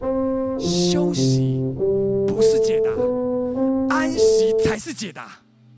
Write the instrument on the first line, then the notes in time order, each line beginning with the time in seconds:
tuba
0.01 C4
0.63 F3
1.15 C3
1.78 G3
2.35 A3
2.95 B3
3.54 C4
4.15 A3